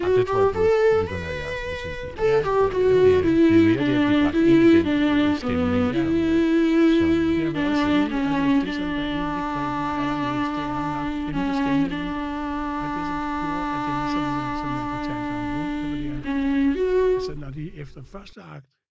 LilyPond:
\new Staff \with { instrumentName = "viola" } { \time 4/4 \tempo 4 = 111 fis'8 g'8 a'4 b'2 | a'8 g'8 fis'4 e'4 d'4 | e'4 d'4 b4 e'4~ | e'2 d'4 cis'4 |
d'1~ | d'4 cis'4 d'2~ | d'1~ | d'2 cis'4 fis'4 | }